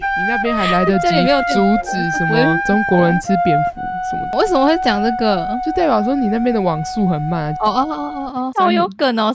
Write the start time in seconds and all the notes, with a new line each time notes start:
0.01 G5
0.44 D#5
0.91 F5
1.85 G5
3.25 F5
3.70 F#5